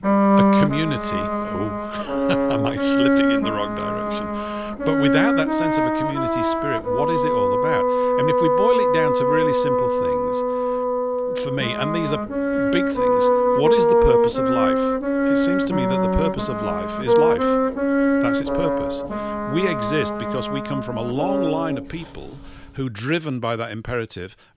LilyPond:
\new Staff \with { instrumentName = "bassoon" } { \time 4/4 \tempo 4 = 88 g4 gis2 cis4 | cis'4 gis2 cis'4 | dis'4 e'4 b2~ | b1~ |
b4 gis4 cis'4 b4 | ais4 c'4 cis'4 fis4 | gis4 ais8 c'8 cis'4 cis4 | gis2. cis4 | }